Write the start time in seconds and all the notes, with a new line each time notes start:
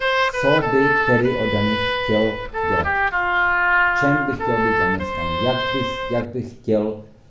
0.00 C5
0.33 B4
0.61 A4
1.23 B4
2.53 A4
2.84 G4
3.11 F4
4.39 A4
4.99 C5